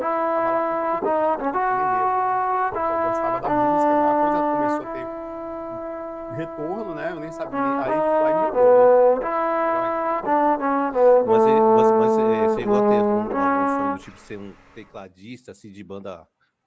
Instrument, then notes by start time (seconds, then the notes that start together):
trombone
0.00 E4
1.04 D#4
1.39 C#4
1.53 F#4
2.74 E4
3.47 D4
4.82 E4
7.51 C#4
7.87 D#4
8.53 B3
9.21 E4
10.25 D4
10.59 C#4
10.92 B3
11.25 A3
12.62 G#3
13.31 C#4